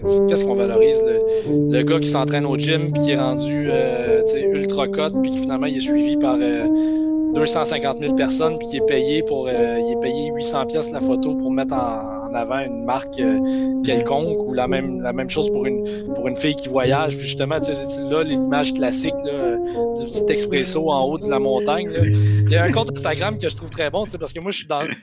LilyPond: \new Staff \with { instrumentName = "tuba" } { \time 4/4 \tempo 4 = 82 g4 a4 d2 | d'4 ais8 a8 g4 c'4 | d'4 dis'4 ais4 c'8 ais8 | a4 ais2 c'4 |
cis'2 c'4 ais8 gis8 | fis4 gis4 cis'4 cis4 | cis'4 c'4 cis'8 f'8 ais8 gis8 | fis4 gis4 gis,4 cis4 | }